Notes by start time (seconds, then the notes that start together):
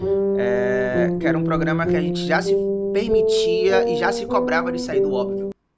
0.00 G3
0.93 F3
1.20 E3
1.84 F3
2.44 G3
3.07 A3
3.68 A#3
4.28 B3
4.91 G3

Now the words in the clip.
É, que era um programa que a gente já se permitia e já se cobrava de sair do óbvio,